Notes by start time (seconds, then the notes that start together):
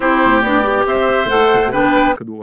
0.00 C4 E4 G4 C5
0.41 B3 D4 D5
0.63 G4
0.86 C4 C5 E5
1.28 A3 A4 F#5
1.71 B3 D4 B4 G5